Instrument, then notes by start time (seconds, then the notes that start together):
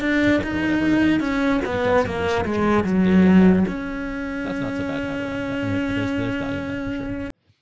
cello
0.00 D4
0.43 D#4
1.19 C#4
1.65 B3
2.05 A#3
2.45 G#3
2.84 F#3
3.67 C#4